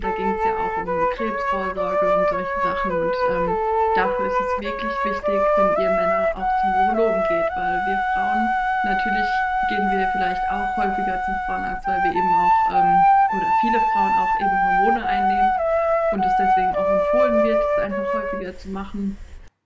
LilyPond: \new Staff \with { instrumentName = "flute" } { \time 4/4 \tempo 4 = 104 a'4. b'8 cis''4 d''4 | cis''4 b'4 a'4 b'4 | cis''4 d''4 e''4 fis''4 | e''4 fis''2.~ |
fis''1~ | fis''8 g''8 a''4 g''4 a''4~ | a''4 g''4 fis''4 e''4 | fis''4 d''2 cis''4 | }